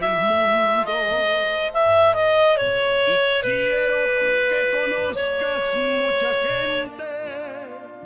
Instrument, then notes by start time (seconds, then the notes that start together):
clarinet
0.01 E5
0.85 D#5
1.73 E5
2.14 D#5
2.57 C#5
3.42 B4
5.15 C#5